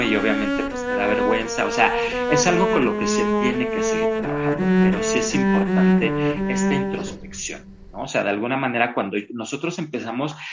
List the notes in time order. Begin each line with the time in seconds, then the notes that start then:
0.00 C#4
0.71 B3
1.41 A#3
2.11 B3
2.46 A3
2.83 G#3
3.53 A3
4.24 D3
4.57 F#3
4.94 A3
5.33 G3
5.66 F#3
6.01 D3
6.35 G3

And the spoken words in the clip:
Y obviamente pues te da vergüenza, o sea, es algo con lo que se tiene que seguir trabajando, pero sí es importante esta introspección, ¿no? O sea, de alguna manera cuando nosotros empezamos